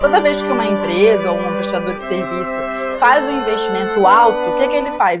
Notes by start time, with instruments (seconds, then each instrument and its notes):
0.00 bassoon G3, trombone D4, violin G4 D5
0.99 trombone G4, violin B4
1.99 bassoon C4, violin C5 E5
2.97 bassoon A3, trombone A4, violin F#5
4.01 bassoon B3, trombone D4, violin B4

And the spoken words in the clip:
Toda vez que uma empresa ou um prestador de serviço faz um investimento alto, o que, que ele faz?